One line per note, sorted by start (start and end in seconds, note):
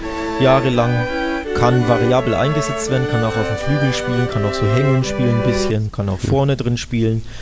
0.00 0.73 A3
0.00 0.71 E4
0.00 0.72 C#5
0.00 0.73 A5
0.72 1.07 B3
0.72 1.08 D4
0.72 1.43 B4
0.72 1.45 G5
1.07 1.43 C#4
1.07 1.45 E4
1.43 2.15 D4
1.43 1.81 F#4
1.43 1.79 A4
1.43 2.14 F#5
1.79 2.15 G4
1.79 2.15 B4
2.14 2.87 A3
2.14 3.58 A4
2.14 2.86 C#5
2.14 2.86 E5
2.86 3.24 D4
2.86 4.64 D5
2.86 3.61 F#5
3.27 3.56 C4
3.56 4.27 B3
3.56 5.37 G4
3.56 3.96 G5
3.97 4.29 F#5
4.29 5.04 C4
4.29 5.01 E5
4.65 5.00 C5
5.01 5.71 G3
5.01 5.71 B4
5.01 5.71 D5
5.38 5.71 F#4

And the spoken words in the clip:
jahrelang. Kann variabel eingesetzt werden, kann auch auf dem Flügel spielen, kann auch so hängen spielen ein bisschen, kann auch vorne drin spielen.